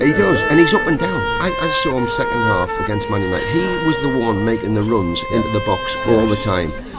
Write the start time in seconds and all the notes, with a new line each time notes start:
0.01 A4
0.97 A#4
1.44 C5
1.96 A#4
2.67 A4
2.89 A#4
4.86 C5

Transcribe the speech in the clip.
He does, and he's up and down. I, I saw him second half against Man United. He was the one making the runs into the box all the time.